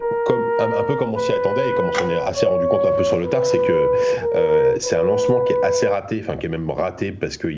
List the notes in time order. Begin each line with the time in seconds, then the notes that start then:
0.00 A#4
1.14 B4
2.33 C#5
3.23 B4
4.21 A#4
4.82 B4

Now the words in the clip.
comme, un, peu comme on s'y attendait et comme on s'en est assez rendu compte un peu sur le tard, c'est que euh, c'est un lancement qui est assez raté, enfin qui est même raté parce qu'il